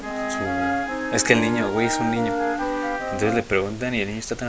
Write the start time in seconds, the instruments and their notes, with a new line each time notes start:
0.00 bassoon G#3, clarinet C4, oboe G#4, flute D#5
0.43 bassoon C#4, clarinet C#4, flute F5
0.86 bassoon C4, clarinet D#4, flute G#5
1.28 bassoon D4, clarinet F4, oboe A#4
1.73 bassoon D#4, clarinet D#4, flute G5
2.13 bassoon A#3, clarinet D4, flute F5
2.37 oboe G#4
2.57 bassoon B3, oboe G4, flute G5
2.81 flute F5
2.98 bassoon C4, clarinet C4, flute D#5
3.23 flute F5